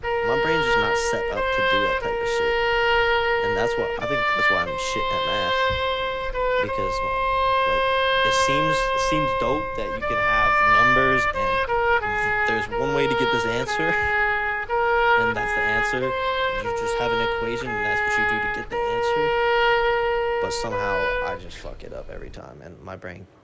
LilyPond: \new Staff \with { instrumentName = "oboe" } { \time 4/4 \tempo 4 = 90 ais'2 c''4 ais'4~ | ais'2 d''4 c''4~ | c''4. b'8 c''2~ | c''2. d''4~ |
d''4 c''8 ais'8 gis'4 ais'4~ | ais'8 gis'4. ais'4 gis'4 | c''4 ais'4. gis'4. | ais'2. b'4 | }